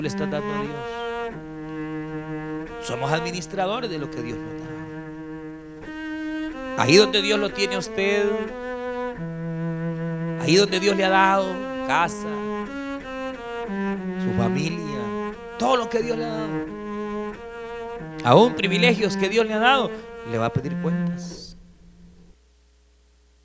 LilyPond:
\new Staff \with { instrumentName = "cello" } { \time 4/4 \tempo 4 = 90 g8 gis8 ais4 dis2 | ais4 dis2.~ | dis8. dis'4 c'4 cis'8 b8 a16~ | a8. b4 e2~ e16 |
e'4 c'4 gis4 cis'8 c'8 | ais8 g8 fis4 gis4 ais4 | dis4 gis4 ais4 dis4 | f8 g8 a4 ais4 f4 | }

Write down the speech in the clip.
le estás dando a Dios? Somos administradores de lo que Dios nos da. Ahí donde Dios lo tiene usted, ahí donde Dios le ha dado casa, su familia, todo lo que Dios le ha dado. Aún privilegios que Dios le ha dado, le va a pedir cuentas.